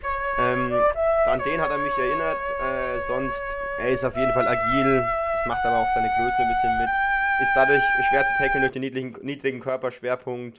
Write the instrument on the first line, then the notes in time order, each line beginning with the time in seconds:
flute
0.02 C#5
0.70 D5
0.95 E5
1.38 C#5
4.13 E5
5.50 F#5
6.86 G5